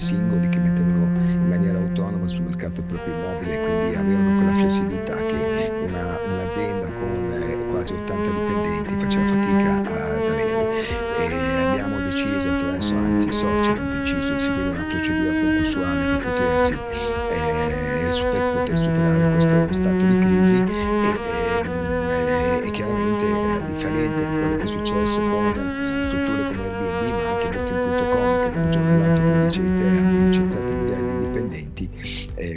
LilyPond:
\new Staff \with { instrumentName = "cello" } { \time 4/4 \tempo 4 = 61 f2. ais8 a8 | g4 a4 ais4 ais,4 | gis4 g4 a4 ais8 c'8 | cis'4 gis,8 gis8 cis'4 dis'4 |
cis'8 b8 ais4 b4 e4 | fis4 gis8 ais8 b4 gis4 | dis4 gis4 cis'4 ais4 | b4 e4 fis4 b,4 | }